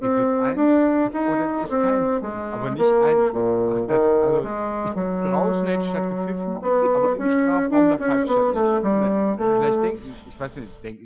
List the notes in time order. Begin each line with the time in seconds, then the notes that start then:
0.00 C4
0.55 D4
1.13 D#4
1.69 C4
2.21 G#3
2.77 A#3
3.32 A#2
3.87 D#3
4.42 G#3
4.95 F#3
6.61 B3
7.18 C#4
7.70 D4
7.99 C#4
8.26 B3
8.53 A3
8.82 G3
9.37 A3